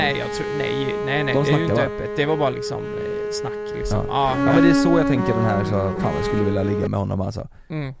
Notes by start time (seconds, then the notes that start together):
0.00 G#3
4.31 C#4
5.15 F#3
6.02 G#3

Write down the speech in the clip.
Nej jag tror, nej, nej nej, De det är ju inte bara. öppet. Det var bara liksom eh, snack liksom. Ja. Ah, Ja men det är så jag tänker den här så, fan jag skulle vilja ligga med honom alltså Mm.